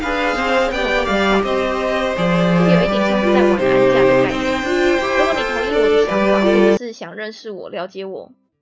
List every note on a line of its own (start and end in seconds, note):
0.00 0.35 D4
0.00 0.75 G#4
0.00 0.35 B4
0.00 0.71 F5
0.35 0.71 C4
0.35 0.71 C5
0.71 1.07 B3
0.71 2.16 G4
0.71 1.44 D5
0.71 1.05 G5
1.05 1.43 G3
1.05 1.41 F5
1.43 2.15 C4
1.43 2.87 C5
1.43 2.15 D#5
2.16 2.85 F3
2.16 2.87 G#4
2.16 3.57 D5
2.85 3.57 G3
2.85 3.23 G4
2.85 3.59 B4
3.23 3.57 F4
3.57 4.30 C3
3.57 4.64 D#4
3.57 4.29 G4
3.57 4.28 C5
4.28 4.62 C4
4.28 5.72 C5
4.28 5.71 G5
4.62 4.98 D4
4.62 5.00 F4
5.00 5.36 E4
5.00 5.35 G4
5.35 5.69 F4
5.35 6.06 A4
5.69 6.05 D4
5.69 6.07 A4
5.69 6.77 D5
6.07 6.77 G3
6.07 6.41 G4
6.07 6.43 B4
6.41 6.77 F4
6.41 6.77 A4